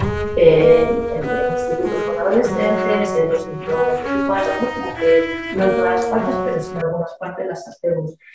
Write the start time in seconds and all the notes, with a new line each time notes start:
0.00 G#3
0.61 A#3
1.23 B3
1.85 G#3
2.47 F#3
3.72 B3
4.04 C#4
4.35 D#4
4.95 E4
5.59 A#3
6.19 F#3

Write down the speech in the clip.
en, en- en institutos con adolescentes, en los centros ocupados, ¿no? Como que no en todas partes, pero sí en algunas partes las hacemos.